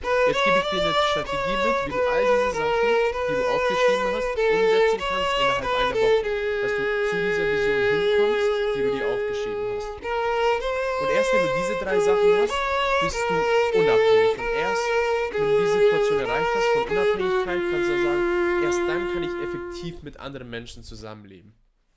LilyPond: \new Staff \with { instrumentName = "violin" } { \time 4/4 \tempo 4 = 96 b'8 cis''8 d''4 cis''4 b'4 | ais'4 b'2 a'4 | cis''4 b'8 a'8 gis'2~ | gis'1 |
ais'4 c''2 gis'4 | cis''4 ais'4 a'4 ais'4~ | ais'8 gis'4. ais'4 gis'8 fis'8 | f'1 | }